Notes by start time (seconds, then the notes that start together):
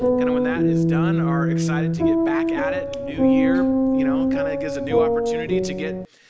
0.00 B3
0.55 E3
1.99 E4
2.56 C#4
3.17 C4
4.32 C#4
4.90 A#3
5.49 F#3